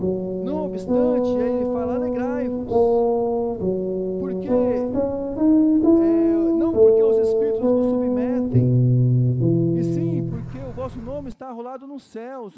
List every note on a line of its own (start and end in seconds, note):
0.00 0.87 F#3
0.87 2.66 B3
2.70 3.59 A#3
3.60 4.47 F#3
4.47 4.92 B3
4.93 5.36 C#4
5.36 5.81 D#4
5.83 6.73 E4
6.73 7.60 A3
7.60 8.50 B3
8.53 9.39 B2
9.39 10.29 E3